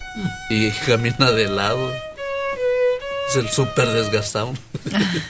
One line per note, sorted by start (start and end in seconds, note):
0.00 1.26 F#5
1.28 2.14 D#5
2.17 2.56 C#5
2.56 2.99 B4
3.00 3.41 C#5
3.41 4.27 D#5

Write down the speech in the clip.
y camina de lado. Es el súper desgastado.